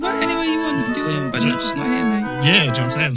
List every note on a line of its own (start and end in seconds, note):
0.00 0.44 A2
0.00 0.42 C#4
0.00 0.43 E4
0.00 0.45 A4
0.43 0.87 A3
0.43 0.88 E4
0.43 1.31 A4
0.43 0.88 C#5
0.87 1.10 G#3
0.87 1.30 F#4
0.87 1.32 D#5
1.11 1.29 F#3
1.29 1.73 G#3
1.29 2.18 E4
1.29 1.76 B4
1.29 1.76 E5
1.74 2.18 A3
1.74 2.20 C#5
1.74 2.64 F#5
2.18 2.65 B3
2.18 2.62 D#4
2.18 2.43 B4
2.43 2.65 A4
2.64 3.07 C4
2.64 3.07 E4
2.64 2.88 G4
2.64 3.07 E5
2.88 3.07 A4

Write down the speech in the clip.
work anywhere you want. You can do what you want, but Ju- not just not here, man. Yeah, do you know what I'm saying?